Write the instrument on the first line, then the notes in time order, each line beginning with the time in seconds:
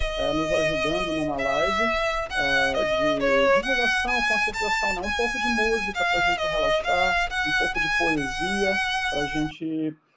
violin
0.00 D#5
1.38 E5
2.30 F#5
2.74 D#5
3.20 C#5
3.62 F#5
4.07 G#5
4.53 A5
5.03 G#5
5.94 F5
6.37 D#5
6.84 F5
7.30 F#5
7.74 G#5
8.16 F#5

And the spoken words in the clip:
é, nos ajudando numa live, é, de divulgação, conscientização, né? um pouco de música para a gente relaxar, um pouco de poesia para a gente